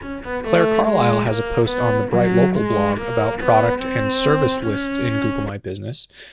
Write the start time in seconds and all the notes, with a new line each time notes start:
0.02 C#4
0.24 B3
0.44 A3
0.84 G#3
1.28 A#3
1.65 B3
2.12 F#3
2.54 G#3
2.97 A#3
3.40 B3
3.78 C4
4.62 C#4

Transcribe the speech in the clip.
Claire Carlisle has a post on the Bright Local blog about product and service lists in Google My Business.